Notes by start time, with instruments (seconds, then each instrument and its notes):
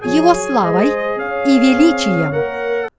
0.00 tuba F3, trombone G#4, horn C#5, trumpet G#5
0.30 tuba F#3
0.61 tuba G#3, horn C5, trumpet D#5
1.16 tuba C#4, horn C#5, trumpet F5
1.74 tuba C4
2.32 tuba A#3, trombone A#4, trumpet F#5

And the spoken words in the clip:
Его славой и величием.